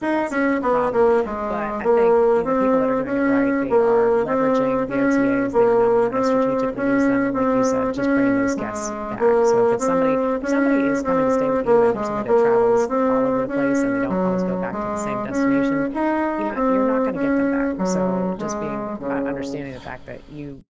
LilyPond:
\new Staff \with { instrumentName = "bassoon" } { \time 4/4 \tempo 4 = 98 dis'8 cis'8 b8 ais8 gis4 ais4 | c'4 cis'4 ais4 c'4 | cis'4 ais4 c'4 cis'4 | c'4 cis'4 gis4 ais4 |
c'4 cis'4 c'4 ais8 gis8 | ais4 c'4 cis'4 fis4 | gis4 cis'4 dis'4 c'4 | cis'4 fis4 gis4 cis4 | }